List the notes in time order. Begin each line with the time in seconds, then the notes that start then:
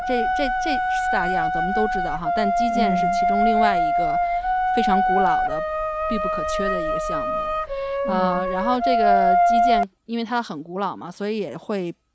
0.00 F#5
2.23 F5
4.41 F#5
5.47 D#5
7.67 C#5
8.77 F5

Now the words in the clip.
这这这四大项咱们都知道哈，但击剑是其中另外一个非常古老的。必不可缺的一个项目，呃，然后这个基建，因为它很古老嘛，所以也会